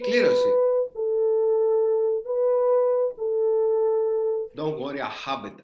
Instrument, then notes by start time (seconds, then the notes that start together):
horn
0.00 B4
0.94 A4
2.24 B4
3.17 A4